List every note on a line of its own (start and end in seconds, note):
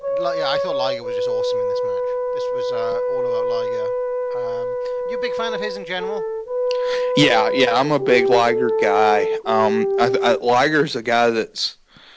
0.00 0.99 C#5
1.01 5.97 B4
5.97 6.46 A4
6.46 7.82 B4
7.82 7.94 A4
7.97 8.43 G4
8.43 9.42 A4
9.44 10.43 G4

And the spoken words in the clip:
yeah, I thought Liger was just awesome in this match. This was uh, all about Liger. Um, you a big fan of his in general? yeah, yeah, I'm a big Liger guy. Um, I, I, Liger's a guy that's